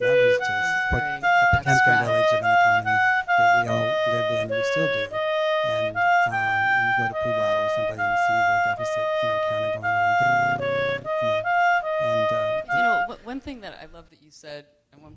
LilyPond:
\new Staff \with { instrumentName = "clarinet" } { \time 4/4 \tempo 4 = 147 b'4 fis''2 f''4 | fis''4 dis''4 f''4 fis''4 | f''4 dis''2 cis''4~ | cis''8 dis''2 f''4 g''8~ |
g''4. dis''2 f''8~ | f''4. dis''2~ dis''8 | f''2 cis''4 dis''4 | f''4 dis''2 f''4 | }